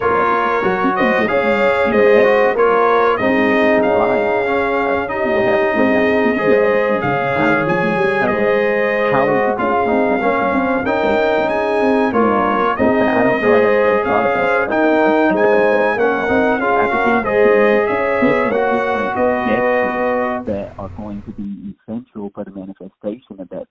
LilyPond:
<<
  \new Staff \with { instrumentName = "trumpet" } { \time 4/4 \tempo 4 = 94 cis''4. dis''8 f''4 dis''4 | cis''4 dis''4 f''2 | dis''2. f''4 | gis''4 dis''2 f''4~ |
f''4 g''4 gis''4 cis''4 | dis''2 f''4 g''4 | gis''4 fis''4 f''4 dis''4 | e''4 fis''4 dis''2 | }
  \new Staff \with { instrumentName = "horn" } { \time 4/4 ais'4. c''8 cis''4 c''4 | ais'4 gis'2. | g'4 gis'4 c''4 cis''4~ | cis''4 c''2 gis'4 |
cis''8 c''8 ais'4 gis'4 ais'4 | gis'8 ais'8 c''4 cis''8 c''8 ais'4 | c''4 ais'4 gis'8 ais'8 c''4 | cis''2 b'2 | }
  \new Staff \with { instrumentName = "trombone" } { \time 4/4 f'4 fis'4 gis'4. fis'8 | f'4 dis'2 cis'4 | dis'2 gis'2~ | gis'2~ gis'8 fis'8 f'8 dis'8 |
cis'4 dis'2 f'4 | dis'4 gis'2 dis'4~ | dis'4 cis'8 dis'8 f'8 fis'8 gis'4~ | gis'4 fis'2. | }
  \new Staff \with { instrumentName = "tuba" } { \time 4/4 ais4 fis4 cis'4 gis4 | ais4 c'4 cis'2~ | cis'4 c'4 gis4 cis8 dis8 | f8 g8 gis2 cis'8 c'8 |
ais8 c'8 cis'4. c'8 ais4 | c'4 gis4 cis'4 dis'4 | gis4 ais8 c'8 cis'4 gis4 | cis'8 b8 ais4 b2 | }
>>